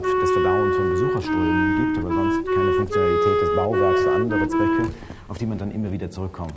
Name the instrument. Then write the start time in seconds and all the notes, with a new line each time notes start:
clarinet
0.00 F#4
1.22 D#4
2.05 E4
2.43 F#4
2.89 G#4
3.69 F#4
4.26 D#4
4.47 E4